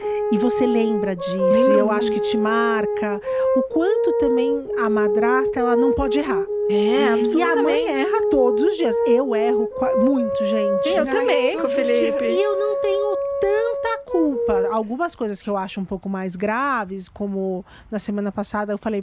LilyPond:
\new Staff \with { instrumentName = "horn" } { \time 4/4 \tempo 4 = 130 gis'2~ gis'8 cis''8 c''4 | gis'2. c''4 | ais'2 gis'2 | ais'4 gis'8 g'8 gis'2 |
ais'4 gis'2 ais'4 | gis'4 c''4 cis''2 | b'4 cis''2.~ | cis''2~ cis''8 b'8 ais'4 | }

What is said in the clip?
E você lembra disso, Lembro e eu muito. acho que te marca o quanto também a madrasta ela não pode errar. É, E a absolutamente. mãe erra todos os dias. Eu erro muito, gente. Eu também com o Felipe. E eu não tenho tanta culpa. Algumas coisas que eu acho um pouco mais graves, como na semana passada eu falei